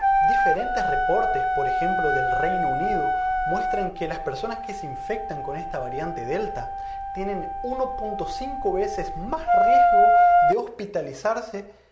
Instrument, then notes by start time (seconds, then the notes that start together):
flute
0.00 G5
0.57 F#5
3.88 G5
9.44 F5